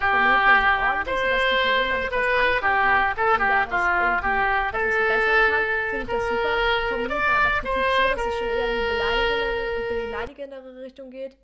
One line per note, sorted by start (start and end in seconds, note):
0.00 1.05 G4
1.06 2.11 C5
2.11 2.61 B4
2.61 3.14 G4
3.16 3.38 A4
3.38 3.65 G4
3.70 4.22 F4
4.22 4.72 G4
4.72 6.04 A4
6.08 7.09 A#4
7.09 7.61 D5
7.64 8.16 C5
8.16 10.27 A#4